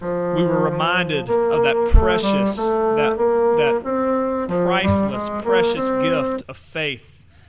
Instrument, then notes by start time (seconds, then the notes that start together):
bassoon
0.00 F3
1.26 A#3
1.94 A3
2.21 G3
2.56 A3
3.16 A#3
3.84 C4
4.48 F3
4.82 G3
5.11 G#3
5.44 A#3
5.75 C4